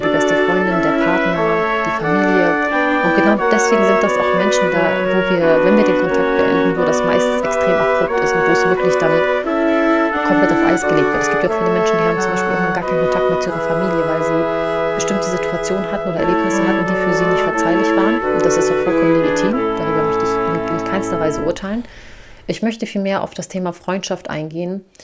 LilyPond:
<<
  \new Staff \with { instrumentName = "clarinet" } { \time 4/4 \tempo 4 = 89 d''4 e''2 fis''4 | g''4 fis''8 e''8 d''4 cis''4 | b'4 cis''4 d''4 e''4 | fis''4 d''4 e''4 fis''4~ |
fis''4 e''4 fis''4 dis''4 | e''1 | cis''4 d''4 cis''4 b'4~ | b'4 a'2. | }
  \new Staff \with { instrumentName = "trumpet" } { \time 4/4 a'4. b'8 cis''4 d''4~ | d''4 cis''4. b'4 ais'8 | fis'2. b'4 | cis''4 b'4 a'2 |
d''4 cis''2 b'4~ | b'1 | a'1 | gis'4 e'2. | }
  \new Staff \with { instrumentName = "viola" } { \time 4/4 fis'4 e'4 a'2 | d'8 e'8 fis'2. | d'4 cis'4 b4 g'4 | fis'2 e'4 d'8 e'8 |
fis'8 gis'8 a'2 fis'4 | gis'1 | e'4 fis'4 e'4 fis'4 | e'8 d'8 cis'2. | }
  \new Staff \with { instrumentName = "bassoon" } { \time 4/4 d'4 cis'4 a4 d'4 | b4 ais4 b4 fis4 | b4 ais4 b2 | ais4 b4 cis'4 d'4 |
d4 a4 fis4 b4 | e1 | a8 g8 fis8 gis8 a4 d4 | e4 a,2. | }
>>